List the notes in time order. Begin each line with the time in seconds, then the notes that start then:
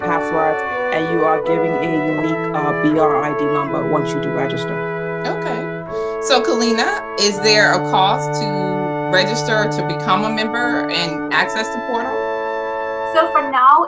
0.00 D4 F#4 A4 D5
0.35 C#4
0.70 B3 B4
1.08 A3
1.44 G#3 B3 E5
1.85 F#3
2.18 E3 E4 A4
2.54 G#4 D5
2.89 A3 A4 C#5
3.65 E3 G#4 B4
5.86 A3 A4 C#5
7.29 D3 D4
7.36 F#5
10.61 D4
11.32 C#4 E4 A5
12.07 A3 C#5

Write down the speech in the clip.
passwords, and you are giving a unique uh, BRID number once you do register. Okay. So, Colina, is there a cost to register to become a member and access the portal? So, for now,